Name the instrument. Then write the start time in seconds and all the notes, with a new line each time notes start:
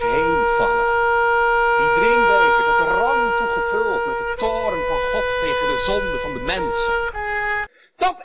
oboe
0.00 A#4
4.37 B4
6.57 A#4
7.14 G#4